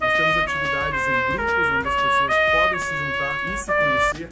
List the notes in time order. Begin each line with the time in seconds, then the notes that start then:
0.01 D#5
0.46 C#5
0.92 C5
1.37 A#4
1.84 C#5
2.28 D#5
2.73 C#5
3.67 D5